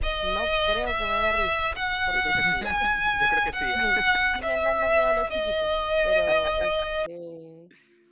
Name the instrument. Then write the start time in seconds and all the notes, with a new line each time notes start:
violin
0.02 D#5
0.86 E5
1.75 F#5
2.65 G#5
3.53 F#5
4.42 E5
5.30 D#5